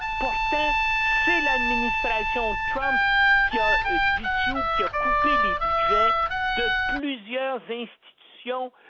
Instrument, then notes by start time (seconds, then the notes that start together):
oboe
0.00 A5
2.81 G5
3.50 A5
3.84 G5
4.23 F#5
4.54 E5
4.92 D5
5.60 E5
6.29 F#5